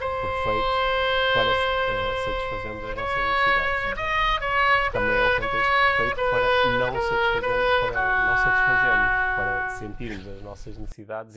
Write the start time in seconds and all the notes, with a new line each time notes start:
0.00 C5
2.96 C#5
3.96 D#5
4.40 C#5
4.93 B4
5.40 C#5
6.17 B4
6.94 A#4
7.41 B4
7.94 F#4